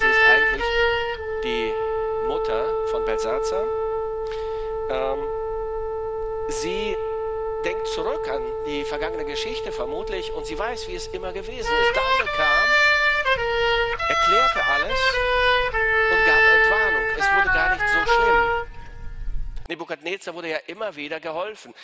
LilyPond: \new Staff \with { instrumentName = "oboe" } { \time 4/4 \tempo 4 = 103 a'4 ais'4 a'2~ | a'1~ | a'1~ | a'1~ |
a'1 | ais'8 c''8 d''4.~ d''16 c''16 ais'4 | e''4 d''8 c''8 b'4 a'4~ | a'4. g'8 fis'8 gis'8 ais'4 | }